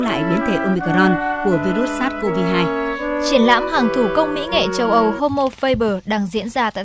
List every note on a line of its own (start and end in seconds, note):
0.00 0.78 C#4
0.00 0.77 E4
0.00 0.39 A4
0.00 0.74 E5
0.39 0.76 G4
0.75 2.26 D4
0.75 1.49 D4
0.75 1.50 F#4
0.75 1.49 F#5
1.49 2.22 G#3
1.49 2.25 B4
1.49 2.97 E5
2.22 2.96 A#3
2.22 2.98 C#4
2.22 3.36 C#5
2.96 3.71 B3
2.96 3.35 D4
2.96 3.72 D5
3.36 3.71 F#4
3.36 4.47 B4
3.71 4.48 E3
3.71 4.45 G4
3.71 5.20 C#5
4.47 5.20 F#3
4.47 4.82 F#4
4.47 5.20 A#4
4.82 5.19 E4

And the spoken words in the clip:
lại biến thể Omicron của virus SARS-CoV-2. Triển lãm hàng thủ công mỹ nghệ châu Âu Homo Faber đang diễn ra tại